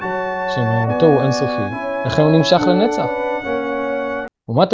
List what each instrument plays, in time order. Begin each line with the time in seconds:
0.00 tuba F#3, trombone F#4, horn C#5, trumpet A5
0.84 tuba B3, horn D5, trumpet G#5
1.71 tuba C#4, trombone E4, horn C#5
2.56 tuba D4, trombone D4, horn A4, trumpet F#5
2.99 tuba C#4, horn B4
3.42 tuba A#3, trombone C#4, horn C#5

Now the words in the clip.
שמהותו הוא אינסופי, לכן הוא נמשך לנצח. לעומת